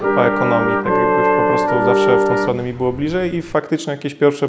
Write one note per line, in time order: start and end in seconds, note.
0.00 0.85 G3
0.00 0.87 D4
0.00 0.85 G4
0.00 0.84 A#4
0.84 1.68 F#3
0.84 2.54 D4
0.84 1.68 A4
0.84 1.67 C5
1.67 2.53 G3
1.67 2.52 G4
1.67 2.52 A#4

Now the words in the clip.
o ekonomii. Tak jakbyś po prostu zawsze w tą stronę mi było bliżej i faktycznie jakieś pierwsze